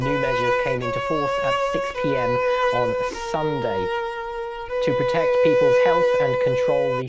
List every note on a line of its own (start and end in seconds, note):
0.00 0.78 B4
0.81 1.94 C#5
1.94 3.11 B4
3.13 4.69 A#4
4.69 7.02 B4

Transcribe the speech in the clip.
new measures came into force at 6 pm on Sunday to protect people's health and control the